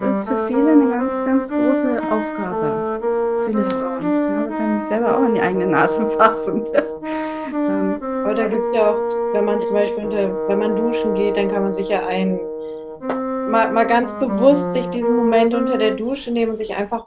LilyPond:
\new Staff \with { instrumentName = "bassoon" } { \time 4/4 \tempo 4 = 120 g8 a8 ais4 c'4 d'4 | dis'4 a4 ais4 c'4 | d'4 dis'4 ais4 dis4~ | dis2 dis'4 d'4 |
c'4 ais2. | dis1~ | dis2 c'2 | gis8 g8 f4 ais4 c'4 | }